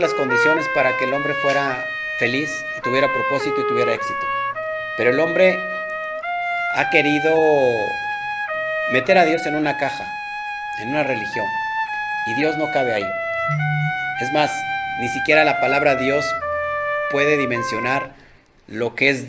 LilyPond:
\new Staff \with { instrumentName = "trumpet" } { \time 4/4 \tempo 4 = 106 gis'8 ais'8 c''4 cis''4 dis''4~ | dis''4 c''4 gis'4 cis''4 | dis''2. f''4 | g''4 gis''2 dis''4 |
f''8 fis''8 gis''2. | a''4 gis''4 fis''4 e''4 | fis''4 g''2 f''4 | e''4 d''2 c''4 | }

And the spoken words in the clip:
las condiciones para que el hombre fuera feliz y tuviera propósito y tuviera éxito. Pero el hombre ha querido meter a Dios en una caja, en una religión. Y Dios no cabe ahí. Es más, ni siquiera la palabra Dios puede dimensionar lo que es